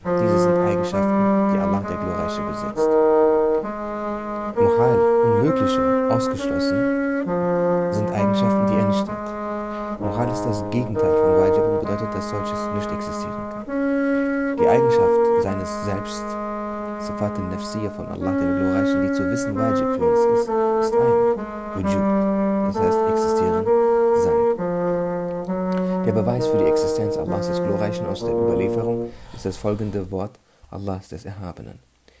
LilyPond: \new Staff \with { instrumentName = "bassoon" } { \time 4/4 \tempo 4 = 66 f4 g4 gis4 dis4 | gis4 ais4 c'4 cis'4 | f4 g4 gis4 gis,4 | dis4 gis2 cis'4 |
ais4 gis2. | cis'4. c'8 ais8 a8 ais8 gis8 | g4 a4 ais4 f4 | fis4 dis4 f4 ais,4 | }